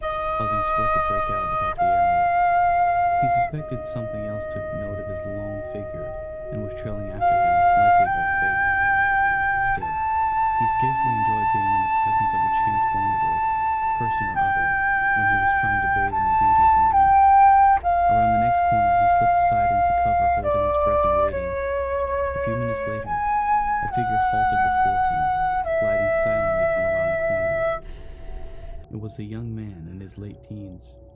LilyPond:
\new Staff \with { instrumentName = "flute" } { \time 4/4 \tempo 4 = 69 dis''2 f''2 | dis''1~ | dis''16 f''4 g''2 a''8.~ | a''1~ |
a''8 g''2 a''4 g''8~ | g''8 f''2. d''8~ | d''8 cis''2 gis''4 fis''8~ | fis''4. e''2~ e''8 | }